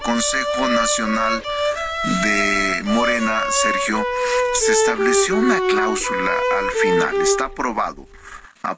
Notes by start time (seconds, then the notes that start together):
0.00 D5
1.05 C#5
1.44 D5
1.75 E5
2.86 D5
3.19 C#5
3.91 B4
4.60 A4
4.96 G4
5.29 F#4
6.02 B4
6.73 A4
7.10 G4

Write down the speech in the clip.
Consejo Nacional de Morena, Sergio, se estableció una cláusula al final, está aprobado a